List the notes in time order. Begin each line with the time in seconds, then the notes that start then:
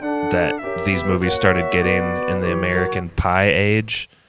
0.00 D4 A4 F#5
0.58 C#4 G4 A#4 E5
0.90 B3 B4
1.20 A#3 F#4 C#5 F#5
1.53 E5
1.79 B3 B4 D5
2.41 E3 G4 C#5
2.70 F#3 F#4 A#4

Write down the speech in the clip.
that these movies started getting in the American Pie age.